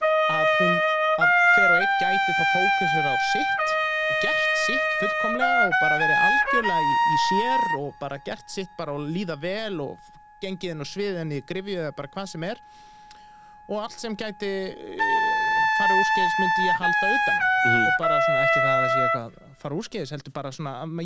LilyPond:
\new Staff \with { instrumentName = "trumpet" } { \time 4/4 \tempo 4 = 100 dis''2 f''4 g''4~ | g''2 dis''2~ | dis''4 f''8 fis''8 gis''8. cis''16 ais''4~ | ais''4 gis''2.~ |
gis''1~ | gis''1~ | gis''4 a''2. | gis''4 fis''4 e''2 | }